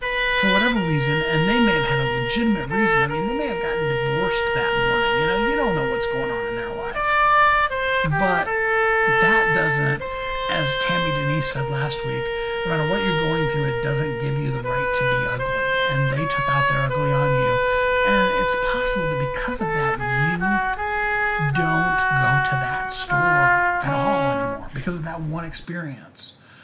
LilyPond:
\new Staff \with { instrumentName = "oboe" } { \time 4/4 \tempo 4 = 78 b'4 ais'2~ ais'8 a'8 | ais'1~ | ais'4 d''4 c''8 g'8 a'4~ | a'4 c''2 ais'4~ |
ais'2. b'4 | c''4 cis''4 b'2~ | b'4. a'8 gis'8 fis'8 gis'4 | fis'2 f'4 cis'4 | }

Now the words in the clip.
for whatever reason, and they may have had a legitimate reason. I mean, they may have gotten divorced that morning. You know, you don't know what's going on in their life. But that doesn't as Tammy Denise said last week, no matter what you're going through, it doesn't give you the right to be ugly. And they took out their ugly on you. And it's possible that because of that, you don't go to that store at all anymore because of that one experience.